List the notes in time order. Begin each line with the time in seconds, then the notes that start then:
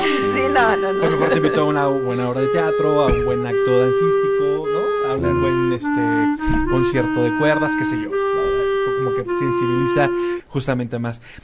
0.00 G4
2.33 G#4
3.48 G4
4.60 G#4
5.19 F4
5.79 D4
6.37 D#4
6.65 F4
6.92 D#4
8.08 G4
9.24 F4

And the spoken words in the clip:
Sí, no, no, no. Pues mejor te invito a una buena obra de teatro, a un buen acto dancístico, ¿no? A un buen este concierto de cuerdas, qué sé yo. Como que sensibiliza justamente más.